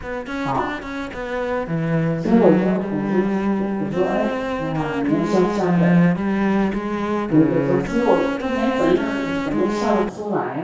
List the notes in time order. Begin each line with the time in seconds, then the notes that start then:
0.02 B3
0.27 C#4
0.58 D4
0.82 C#4
1.13 B3
1.67 E3
2.27 F#3
2.80 G3
3.92 C4
4.75 A#3
5.07 G#3
5.62 F3
6.16 G3
6.73 G#3
7.29 C#3
7.86 C#4
8.40 C4
8.96 C#4
9.51 G#3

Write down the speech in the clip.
好。所以我说我说我说哎哎呀，你要笑笑的。有一个说师我又没怎样，怎么笑得出来？